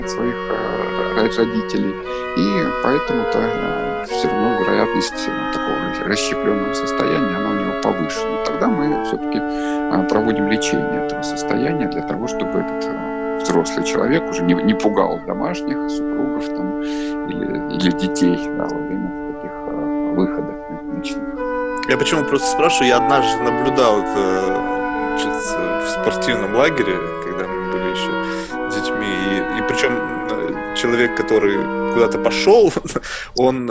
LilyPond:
<<
  \new Staff \with { instrumentName = "flute" } { \time 4/4 \tempo 4 = 59 cis''2 dis''4 f''4 | fis''8 ais''8 gis''4 e''2~ | e''8 fis''16 g''16 fis''2. | e''2. fis''4~ |
fis''1~ | fis''2 g''4 fis''4~ | fis''4 e''4 cis''2 | b'2. ais'4 | }
  \new Staff \with { instrumentName = "oboe" } { \time 4/4 ais'2 b'2 | cis''4 dis''4 cis''2~ | cis''4 a'2.~ | a'1~ |
a'1~ | a'4 b'4. a'4. | b'2. ais'4 | fis'2 gis'4 ais'4 | }
  \new Staff \with { instrumentName = "clarinet" } { \time 4/4 fis'2. gis'4 | fis'8 f'8 dis'4 gis'2 | a'8 e'8 d'2. | cis'2. d'4~ |
d'1~ | d'2~ d'8 e'8 fis'8 e'8 | d'4 e'8 fis'8 gis'4 fis'8 e'8 | dis'2~ dis'8 e'4 dis'8 | }
  \new Staff \with { instrumentName = "bassoon" } { \time 4/4 fis2 b4 ais8 gis8 | ais4 c'4 cis'2 | a4 d'4 d2 | a2. d'4~ |
d'4 d2 d'4~ | d'8 cis'8 b8 a8 b8 cis'8 d'8 cis'8 | b8 a8 gis8 fis8 e4 fis4 | b,4 b4 gis4 g4 | }
>>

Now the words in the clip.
от своих э, родителей, и поэтому-то э, все равно вероятность такого расщепленного состояния, она у него повышена. Тогда мы все-таки проводим лечение этого состояния для того, чтобы этот взрослый человек уже не, не пугал домашних, супругов там, или, или детей да, во время таких выходов ночных. Я почему просто спрашиваю, я однажды наблюдал это значит, в спортивном лагере, когда мы были еще детьми, и, и причем человек, который куда-то пошел, он